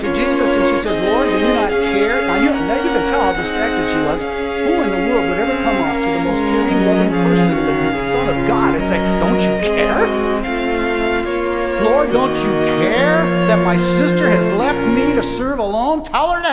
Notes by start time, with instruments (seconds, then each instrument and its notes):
0.00 cello A#3, viola C#4, violin F4 C#5
0.84 cello C4, viola D#4, violin G#4 D#5
1.68 viola C#4, cello C#4, violin F5
2.52 cello A#3, violin A#4 F#5
3.35 cello C4, viola D#4, violin G#4
4.18 viola C#4, cello C#4, violin F5
5.44 cello C4
5.85 cello A#3, violin A#4
6.26 cello G#3
6.67 cello F#3, violin D#5
7.10 cello F3, violin G#4 F5
7.51 cello D#3, violin F#4
7.93 cello C#3, violin G#4
8.36 violin F4
8.76 cello F#3, violin A#4 D#5
9.61 cello G#3, viola C4, violin G#4
9.99 violin F#4
10.42 cello A3, violin F4 F5
11.24 cello A#3, viola A#3, violin C#5
12.09 cello D#3, violin F#4 D#5
12.90 cello F3, violin F4 C#5
13.76 violin C5
14.20 viola A3
14.57 cello A#2, viola C#4, violin A#4